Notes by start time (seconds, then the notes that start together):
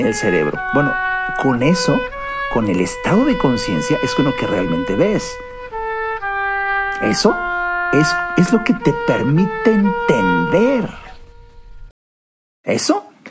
0.00 G#4
0.54 F#4
1.59 B4
2.10 C#5
2.60 B4
5.71 A4
6.20 G4
7.26 F4
8.80 A#4
9.35 A4
9.83 A#4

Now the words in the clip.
el cerebro. Bueno, con eso, con el estado de conciencia, es con lo que realmente ves. Eso es, es lo que te permite entender. Eso